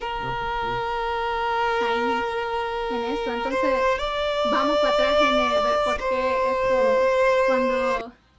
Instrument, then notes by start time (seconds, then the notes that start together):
violin
0.00 A#4
3.50 C5
3.98 D5
6.00 C5